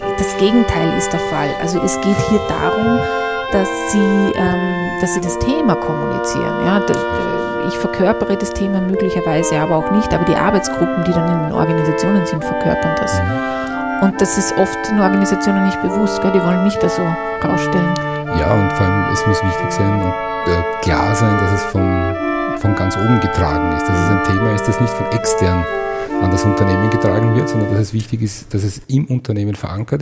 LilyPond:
<<
  \new Staff \with { instrumentName = "clarinet" } { \time 4/4 \tempo 4 = 69 d''2 e''4 f''4 | g''4 a''4 d''2~ | d''2~ d''16 c''4 d''8.~ | d''16 e''4 c''4 d''4 e''8 f''16~ |
f''16 g''4 f''4 e''4.~ e''16 | d''4 f''4 e''2 | f''4 e''4 g''4 f''4 | e''2 d''2 | }
  \new Staff \with { instrumentName = "oboe" } { \time 4/4 b'2 c''2~ | c''2 ais'2~ | ais'2~ ais'16 c''4 g'8.~ | g'4~ g'16 a'4 g'4.~ g'16~ |
g'16 a'2 ais'4 a'8.~ | a'4 d''2 cis''4 | d''4 cis''8 d''8 e''4 d''4~ | d''4 cis''4 a'2 | }
  \new Staff \with { instrumentName = "saxophone" } { \time 4/4 g'2. c'4 | e'4 f'2.~ | f'2~ f'8. dis'8 d'8.~ | d'16 c'8 d'8 e'4 d'4 c'8 d'16~ |
d'16 e'4 d'2 cis'8. | d'4 a'2.~ | a'4 g'8 f'8 e'8 a'4. | ais'4 a'8 g'8 f'2 | }
  \new Staff \with { instrumentName = "tuba" } { \time 4/4 g2 c'8 ais8 a4 | ais8 a8 g8 f8 ais2~ | ais2~ ais16 a4 b8.~ | b16 c'8 b8 a4 b4 c'8.~ |
c'16 cis'4 d'4 g4 a8. | d2 a8 f8 cis'8 a8 | d'8 gis8 e'8 d'8 cis'4 d'4 | g4 a4 d'2 | }
>>